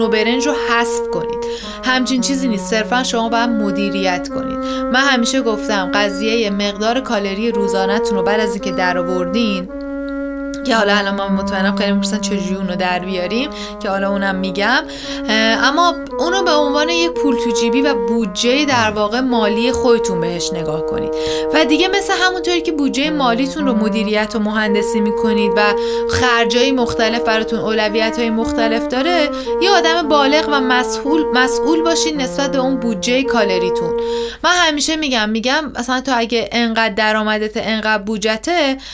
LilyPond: \new Staff \with { instrumentName = "bassoon" } { \time 4/4 \tempo 4 = 56 ais4. gis8 fis4 cis'4 | c'4 cis'4 gis4 ais4 | c'4 cis'4 g2 | gis4 cis4 cis'4 b4 |
ais4 gis4 ais4 dis4~ | dis4. f8 g8 gis8 ais4~ | ais4 dis4 dis'8 d'8 c'8 ais8 | a4 ais4 f4 ais4 | }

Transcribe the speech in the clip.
و برنج رو حذف کنید. همچین چیزی نیست. صرفا شما باید مدیریت کنید. من همیشه گفتم قضیه مقدار کالری روزانهتون رو بعد از اینکه در آوردین؟ که حالا الان من مطمئنم خیلی می‌پرسن چجوری اونو در بیاریم که حالا اونم میگم. اما اونو به عنوان یک پول تو جیبی و بودجه در واقع مالی خودتون بهش نگاه کنید. و دیگه مثل همونطوری که بودجه مالیتون رو مدیریت و مهندسی می‌کنید و خرجای مختلف براتون اولویت های مختلف داره یه آدم بالغ و مسئول مسئول باشین نسبت به اون بودجه کالریتون. من همیشه میگم میگم مثلا تو اگه انقدر درآمدت انقدر بودجته